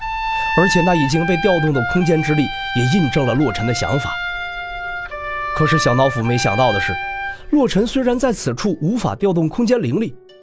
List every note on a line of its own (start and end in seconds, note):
0.00 1.12 A5
1.12 1.69 G5
1.73 2.00 F5
2.00 3.39 G5
3.39 5.09 F5
5.10 6.23 D5
6.24 7.37 G5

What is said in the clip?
而且那已经被调动的空间之力也印证了洛尘的想法。可是小脑斧没想到的是，洛尘虽然在此处无法调动空间灵力，